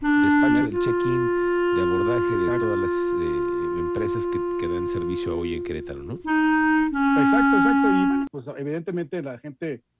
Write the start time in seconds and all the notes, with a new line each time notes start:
0.02 D4
0.69 F4
6.24 D#4
6.90 C#4